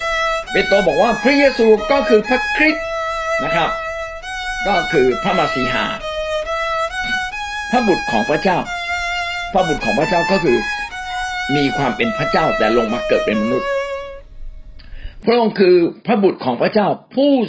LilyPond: \new Staff \with { instrumentName = "violin" } { \time 4/4 \tempo 4 = 135 e''4 fis''4 gis''2 | dis''4 gis''4 e''2~ | e''4. fis''2 e''8~ | e''4. dis''4 e''4 fis''8~ |
fis''8 gis''2. f''8~ | f''4. fis''8 gis''8 a''4 gis''8~ | gis''8 fis''2~ fis''8 e''4~ | e''4 dis''4 cis''2 | }